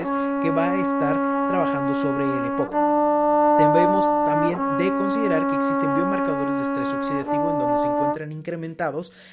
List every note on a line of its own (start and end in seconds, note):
0.00 2.71 C#4
2.71 4.52 D4
4.56 7.25 C#4
7.25 8.16 D4